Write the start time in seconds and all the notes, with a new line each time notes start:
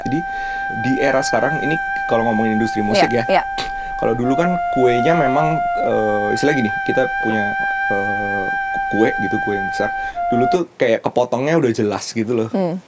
0.00 G5
4.22 F5
5.90 G5
10.14 F5